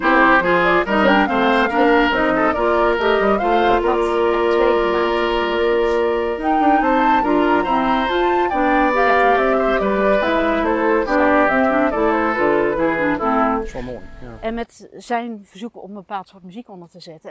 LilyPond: <<
  \new Staff \with { instrumentName = "flute" } { \time 4/4 \tempo 4 = 141 c''4. d''8 dis''8 g''8 f''4~ | f''4 dis''4 d''4 dis''4 | f''4 d''2.~ | d''2. g''4 |
a''4 ais''2 a''4 | g''4 f''4 e''4 d''4 | e''4 c''4 d''4 e''4 | d''8 c''8 b'2 a'4 | }
  \new Staff \with { instrumentName = "oboe" } { \time 4/4 g'4 gis'4 ais'4 c''4 | ais'4. a'8 ais'2 | c''4 ais'2.~ | ais'1 |
c''4 ais'4 c''2 | d''2~ d''8 c''8 b'4~ | b'4 a'4 g'2 | a'2 gis'4 e'4 | }
  \new Staff \with { instrumentName = "clarinet" } { \time 4/4 e'4 f'4 dis'8 d'8 c'4 | d'4 dis'4 f'4 g'4 | f'1~ | f'2. dis'4~ |
dis'4 f'4 c'4 f'4 | d'4 g'2. | e'2 d'4 c'8 d'8 | e'4 f'4 e'8 d'8 c'4 | }
  \new Staff \with { instrumentName = "bassoon" } { \time 4/4 c'4 f4 g4 a4 | ais4 c'4 ais4 a8 g8 | a4 ais2.~ | ais2. dis'8 d'8 |
c'4 d'4 e'4 f'4 | b2 c'4 g4 | gis4 a4 b4 c'4 | a4 d4 e4 a4 | }
>>